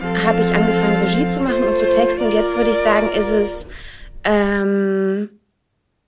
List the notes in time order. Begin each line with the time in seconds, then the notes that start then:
0.00 F3 C4 A4 F5
1.44 A3 F4 C5
2.17 A#3 A#4 D5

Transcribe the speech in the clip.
habe ich angefangen, Regie zu machen und zu texten. Und jetzt würde ich sagen, ist es ähm,